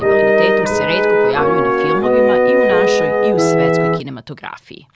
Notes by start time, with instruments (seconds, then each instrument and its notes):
0.00 tuba G3, trombone D#4, horn A#4, trumpet D#5
0.65 tuba G#3, horn G#4, trumpet B4
1.34 tuba A#3, trombone C#4, horn F#4, trumpet C#5
2.02 trombone B3, tuba B3, trumpet D#5
2.67 tuba G#3, horn G#4
3.33 tuba E3, trumpet E5